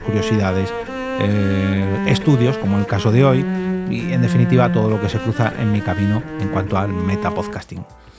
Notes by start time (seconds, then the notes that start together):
0.03 A3
0.42 A#3
0.86 C4
1.32 C#4
1.77 G3
2.22 A3
2.65 A#3
2.90 G#3
3.09 F#3
4.01 F3
4.88 A#3
5.13 C4
5.32 D4
5.55 A#3
5.77 D#4
6.22 D#3
6.67 G#3